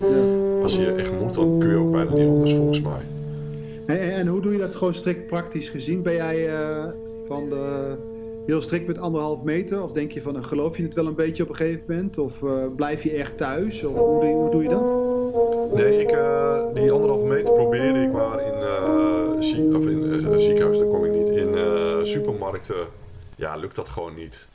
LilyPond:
\new Staff \with { instrumentName = "tuba" } { \time 4/4 \tempo 4 = 86 g4 fis4 e4 d4 | a1~ | a1~ | a1~ |
a1 | ais4 b4 ais8 gis8 ais4 | gis4 ais8 c'8 cis'4 dis'4 | dis4 gis2. | }